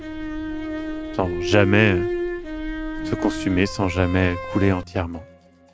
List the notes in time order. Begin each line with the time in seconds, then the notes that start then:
0.00 D#4
1.23 F4
2.43 D#4
3.62 C5